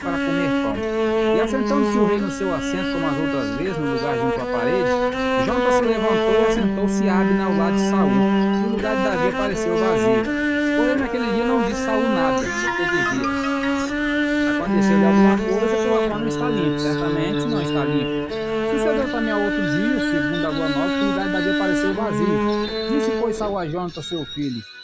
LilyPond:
\new Staff \with { instrumentName = "cello" } { \time 4/4 \tempo 4 = 82 cis'4 a4 gis4 cis'4~ | cis'4 ais4 b4 c'8 b8 | a4 g2. | c'8 b16 c'16 a4 d'4 ais4 |
c'4 f'4 cis'4 d'4 | g4 a4 d2~ | d4 a4 d'2 | cis'4 d'4 gis4 a4 | }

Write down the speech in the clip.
para comer pão. E assentando-se o rei no seu assento, como as outras vezes, no lugar junto à parede, Jontas se levantou e assentou-se Abner ao lado de Saul, e o lugar de Davi apareceu vazio. Porém, naquele dia não disse Saul nada, porque dizia: Aconteceu-lhe alguma coisa pela qual não está limpo, certamente não está limpo. Sucedeu também ao outro dia, segundo da lua nova, que o lugar de Davi apareceu vazio. Disse, pois, Saul a Jontas, seu filho: